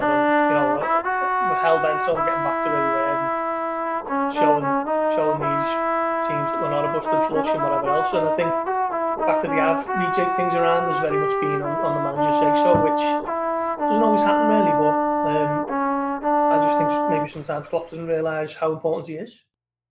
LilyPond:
\new Staff \with { instrumentName = "trombone" } { \time 4/4 \tempo 4 = 111 d'4. e'8 fis'2 | e'2.~ e'8 cis'8 | d'8 cis'8 dis'4 e'2~ | e'4 dis'8 cis'16 dis'16 e'8 fis'8 dis'8 e'8 |
fis'8 e'8 dis'8 cis'8. fis'4.~ fis'16~ | fis'8 g'4 e'4 d'4.~ | d'8 e'4 d'2~ d'8~ | d'4 cis'4 d'2 | }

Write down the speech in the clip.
And you know, we're hell bent on getting back to where we were and showing showing these teams that we're not a busted flush and whatever else. And I think the fact that they have rejigged things around has very much been on, on the manager's say so, which doesn't always happen really, but um, I just think maybe sometimes Klopp doesn't realise how important he is.